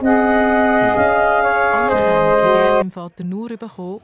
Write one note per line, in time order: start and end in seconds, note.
0.00 0.94 C4
0.00 2.38 G#4
0.00 1.43 D#5
0.00 0.96 F#5
0.96 1.90 C#4
0.96 1.89 F5
1.43 1.89 C#5
1.89 2.82 G#3
1.89 2.82 C5
1.89 2.82 D#5
2.38 2.82 F#4